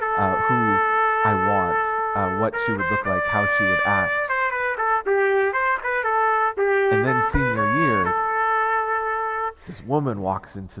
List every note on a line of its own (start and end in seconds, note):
0.00 2.52 A4
2.52 2.77 A#4
2.78 3.04 C5
3.04 4.29 D5
4.29 4.51 C5
4.51 4.76 B4
4.78 5.03 A4
5.06 5.53 G4
5.53 5.78 C5
5.83 6.03 B4
6.03 6.54 A4
6.57 7.06 G4
7.06 7.31 A4
7.33 7.55 B4
7.55 8.04 C#5
8.04 9.56 A4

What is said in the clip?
uh, who I want uh, what she would look like, how she would act. And then, senior year, this woman walks into